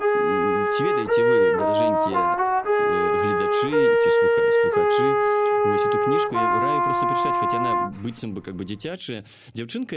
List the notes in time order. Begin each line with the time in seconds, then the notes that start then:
0.00 G#4
1.07 A#4
1.58 D#4
2.13 F4
2.38 F#4
2.64 G#4
3.72 A#4
4.72 G#4
6.33 F4